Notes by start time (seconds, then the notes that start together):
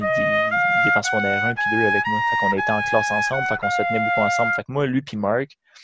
0.00 D#5
0.50 F5
1.03 F#5
1.55 G#5
2.04 A#5
2.56 G#5
3.32 F#5
3.62 F5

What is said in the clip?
Il, il- il est en secondaire 1 puis 2 avec moi. Fait qu'on était en classe ensemble. Fait qu'on se tenait beaucoup ensemble. Fait que moi, lui puis Mark,